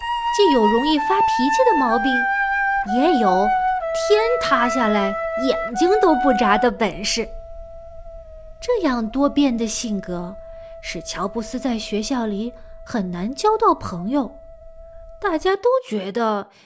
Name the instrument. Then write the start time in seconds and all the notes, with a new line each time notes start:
flute
0.00 A#5
0.96 A5
1.89 G5
2.86 F#5
3.80 E5
5.72 F#5
6.66 E5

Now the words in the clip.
既有容易发脾气的毛病，也有天塌下来眼睛都不眨的本事。这样多变的性格，使乔布斯在学校里。很难交到朋友，大家都觉得，